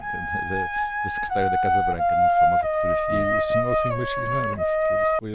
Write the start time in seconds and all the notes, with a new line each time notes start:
0.00 G#5
1.28 F#5
1.97 F5
2.62 D#5
3.90 C#5
4.57 D#5